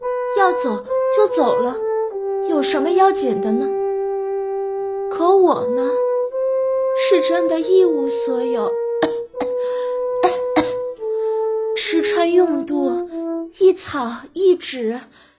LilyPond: \new Staff \with { instrumentName = "horn" } { \time 4/4 \tempo 4 = 142 b'2 c''4 b'4 | a'4 g'2.~ | g'1~ | g'4 b'2 c''4~ |
c''2 ais'2~ | ais'2 b'2~ | b'2 a'2 | gis'4 e'4 f'4 e'4 | }